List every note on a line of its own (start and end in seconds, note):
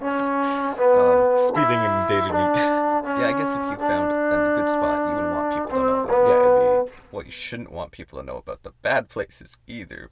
0.00 0.76 C#4
0.77 1.53 B3
1.55 2.30 E4
2.30 3.03 D4
3.03 3.79 C#4
3.79 5.69 D4
5.70 6.08 C4
6.09 6.85 B3